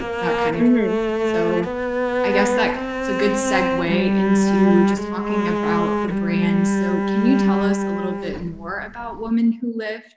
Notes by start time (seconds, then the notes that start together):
0.00 A#3
0.53 A3
1.63 B3
2.74 C4
3.87 G3
4.97 G#3
6.10 G3